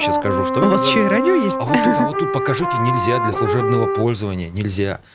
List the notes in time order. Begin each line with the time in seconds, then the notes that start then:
0.00 D4
0.23 C4
1.68 D4
2.12 G4
2.61 F4
3.34 G4
3.45 G#4
3.58 G4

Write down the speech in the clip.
сейчас скажу, что... У вас еще и радио есть? А вот тут, а вот тут покажите, нельзя для служебного пользования, нельзя.